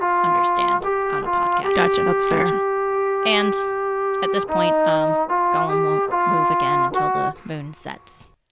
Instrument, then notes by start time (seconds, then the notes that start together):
trombone
0.00 F4
0.83 G4
1.25 F4
1.63 G4
4.48 D#4
5.29 F4
5.68 G4
6.10 F4
6.94 F#4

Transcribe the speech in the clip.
understand on a podcast. Gotcha. That's fair. Gotcha. And at this point, um, Gollum won't move again until the moon sets.